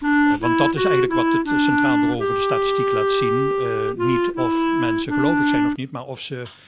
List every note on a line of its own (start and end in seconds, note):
0.01 0.37 D4
0.40 0.74 E4
0.74 1.08 F#4
1.08 1.44 E4
1.44 2.16 D4
2.17 3.96 G4
3.96 4.32 F4
4.33 5.06 E4
5.06 5.76 D4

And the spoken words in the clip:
Uh, want dat is eigenlijk wat het Centraal Bureau voor de Statistiek laat zien. Uh, niet of mensen gelovig zijn of niet, maar of ze